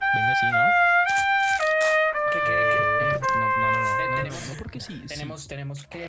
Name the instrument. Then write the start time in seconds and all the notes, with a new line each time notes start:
trumpet
0.00 G5
0.52 F5
1.05 G5
1.59 D#5
2.13 D5
3.22 C5